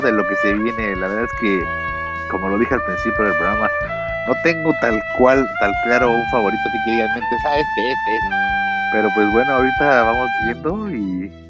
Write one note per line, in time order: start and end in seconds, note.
0.00 0.56 D5
0.57 2.76 C#5
2.76 3.87 D5
3.88 5.55 E5
5.55 6.06 F5
6.06 7.17 G5
7.20 8.30 A5
8.30 10.52 G5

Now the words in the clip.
De lo que se viene. La verdad es que como lo dije al principio del programa, no tengo tal cual, tal claro un favorito así que diga en mente, ah, este, este, este. Pero pues bueno, ahorita vamos viendo y,